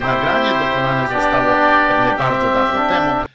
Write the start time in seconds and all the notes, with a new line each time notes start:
0.00 C4 E4 G4 C5
1.08 B3 D4 D5
2.16 C4 E5
2.74 D4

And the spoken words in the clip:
Nagranie dokonane zostało e, bardzo dawno temu